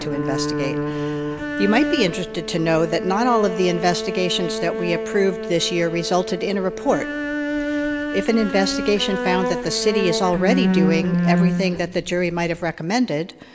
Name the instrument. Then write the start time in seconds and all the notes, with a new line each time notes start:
cello
0.00 D3
1.38 D4
2.08 A3
6.90 D4
8.26 C#4
8.97 B3
9.64 A3
10.34 F#3
11.04 F3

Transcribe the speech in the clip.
to investigate. You might be interested to know that not all of the investigations that we approved this year resulted in a report. If an investigation found that the city is already doing everything that the jury might have recommended,